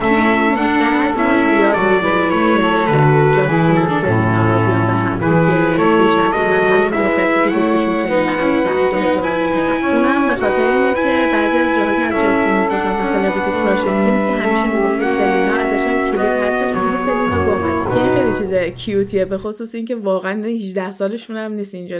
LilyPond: <<
  \new Staff \with { instrumentName = "trumpet" } { \time 4/4 \tempo 4 = 104 e''4 fis''4 e''4 d''4 | cis''4 b'4. a'4.~ | a'4 b'4 cis''4 dis''4 | e''4 fis''2. |
gis''2 fis''4 gis''4~ | gis''4 e''4 fis''2 | e''2 fis''4 e''4 | dis''4 cis''2 b'4 | }
  \new Staff \with { instrumentName = "saxophone" } { \time 4/4 a'2.~ a'8 b'8~ | b'8 a'4. gis'4 e'4~ | e'4 gis'4 a'2 | b'4 cis''4 b'2~ |
b'4 cis''4 b'2~ | b'4 a'2 b'4~ | b'4 a'8 g'8 fis'2~ | fis'4. gis'8 fis'8 e'8 dis'4 | }
  \new Staff \with { instrumentName = "viola" } { \time 4/4 cis'4 d'4 e'4 fis'8 e'8~ | e'4 fis'4 e'8. d'16 cis'4~ | cis'4 e'2 fis'4 | e'2 dis'8 e'8 fis'8 dis'8 |
e'2 fis'4 e'4~ | e'2 d'2~ | d'4 cis'2. | b2 ais4 fis4 | }
  \new Staff \with { instrumentName = "double bass" } { \time 4/4 a4 d'4 cis'4 fis8 gis8 | a4 d4 e4 a,4~ | a,4 e4 a4 gis8 fis8 | gis4 a4 b8 cis'8 dis'8 b8 |
e'8 dis'8 cis'4 dis'4 e'4~ | e'4 cis'4 d'8 cis'8 b8 a8 | g4 a4 ais2 | b4 fis4 fis,4 b,4 | }
>>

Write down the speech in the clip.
توی این مدت ما زیاد می‌بینیم که جاستین و سلینا رو بیان به هم دیگه بچسبونن. همین مدتی که جفتشون خیلی معروفن. 2009 اینا. اونم به خاطر اینه که بعضی از جاها که از جاستین می‌پرسن مثلا celebrity crush ت کیه که همیشه می‌گفته سلینا ازش هم کلیپ هستش که میگه سلینا گومز. که این خیلی چیز cute یه به خصوص اینکه واقعا 18 سالشون هم نیست اینجا.